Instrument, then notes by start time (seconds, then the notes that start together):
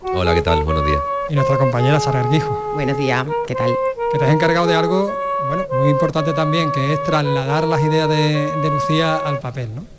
saxophone
0.01 F#4
0.22 G#4
0.44 A4
0.65 C#5
1.35 C5
1.75 G#4
3.26 A#4
3.52 C5
3.95 A#4
4.59 G#4
5.04 C#5
5.67 C5
6.14 C#5
7.21 B4
7.44 A#4
8.31 C#5